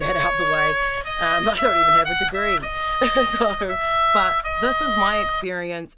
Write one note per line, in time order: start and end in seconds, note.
0.00 1.04 C#5
1.04 1.56 D#5
1.57 2.04 E5
2.04 2.31 F#5
2.33 2.59 E5
2.61 3.66 D#5
3.68 4.43 E5
4.43 5.44 D#5